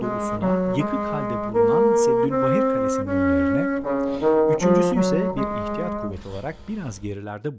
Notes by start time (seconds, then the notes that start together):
0.00 G#3
0.41 F#3
0.77 G#3
1.53 A#3
2.29 C4
3.05 C#4
3.83 C#3
4.20 D#3
4.59 F3
4.94 F#3
5.36 G#3